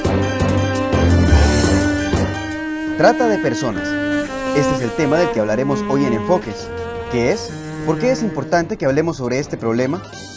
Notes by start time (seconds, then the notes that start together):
0.00 C4
1.09 D4
2.11 D#4
3.73 D4
4.27 C4
4.83 A#3
5.35 G#3
6.43 A#3
7.49 D#3